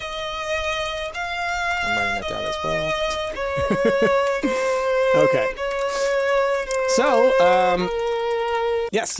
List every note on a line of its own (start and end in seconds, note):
0.00 1.11 D#5
1.14 2.21 F5
2.21 3.32 D#5
3.35 4.42 C#5
4.42 5.53 C5
5.57 6.66 C#5
6.66 7.77 C5
7.78 8.89 A#4